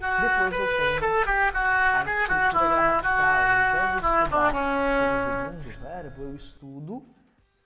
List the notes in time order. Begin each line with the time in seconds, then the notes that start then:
0.00 F#4
0.50 B4
1.00 A4
1.25 G4
1.54 F#4
2.06 G#4
2.28 F#4
2.53 E4
3.02 F#4
4.02 E4
4.31 D4
4.51 C#4